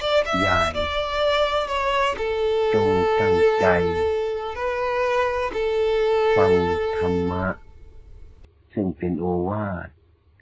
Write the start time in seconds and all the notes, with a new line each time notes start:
0.00 D5
0.25 E5
0.74 D5
1.67 C#5
2.17 A4
4.55 B4
5.53 A4